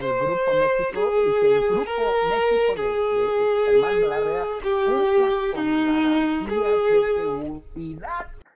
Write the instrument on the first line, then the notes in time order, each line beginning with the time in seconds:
violin
0.00 C5
0.95 G#4
1.86 A#4
2.76 G#4
4.63 G4
5.55 D#4
6.49 G#4